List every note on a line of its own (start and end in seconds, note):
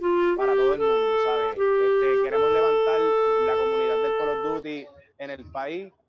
0.00 0.37 F4
0.37 0.76 G4
0.77 1.53 A4
1.56 2.29 G4
2.29 4.60 A4